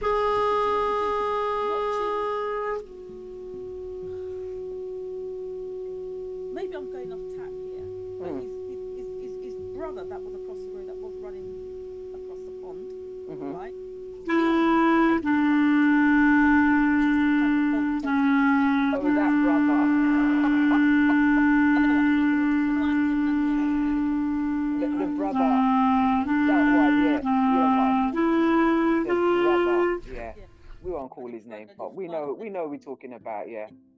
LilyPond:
\new Staff \with { instrumentName = "clarinet" } { \time 4/4 \tempo 4 = 64 gis'2. fis'4~ | fis'1~ | fis'1~ | fis'2.~ fis'16 e'8.~ |
e'16 d'2. cis'8.~ | cis'16 d'2.~ d'8.~ | d'2. c'4 | d'4 c'4 e'4 f'4 | }